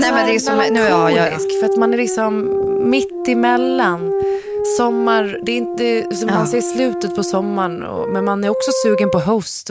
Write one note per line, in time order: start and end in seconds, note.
0.00 0.42 E4
0.43 1.31 A4
1.35 1.99 G4
1.99 2.21 F#4
2.21 3.09 G4
3.09 3.97 F4
3.97 4.41 G4
4.42 4.85 G#4
4.85 5.29 G4
5.31 7.93 F4
7.93 8.37 A#4
8.41 9.26 C5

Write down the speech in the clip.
Nej, så men det är som- nu- ja, ja, ja. för att man är liksom mitt emellan. Sommar, det är inte, man Ja. ser slutet på sommaren, och, men man är också sugen på höst.